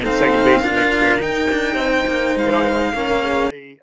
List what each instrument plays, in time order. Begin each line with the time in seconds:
0.00 cello C4 D#4, horn A4, violin F5
0.60 cello D4 F4, horn A#4
1.19 cello D#4, violin G5
1.50 cello D4
1.75 cello C4, horn C5
2.07 cello A#3
2.35 cello G#3, violin F5
2.93 cello A#3 C#4, horn A#4
3.22 horn G#4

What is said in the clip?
on second base in extra innings, but um, you know I like the the